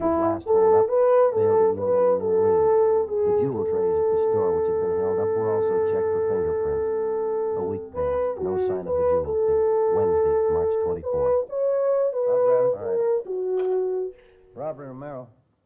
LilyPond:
\new Staff \with { instrumentName = "horn" } { \time 4/4 \tempo 4 = 136 e'4 a'4 b'4 a'4 | b'4 a'2 gis'4 | a'1~ | a'1~ |
a'2 b'4 fis'4 | b'4 a'2.~ | a'4 b'4 cis''4. b'8~ | b'4 ais'4 fis'2 | }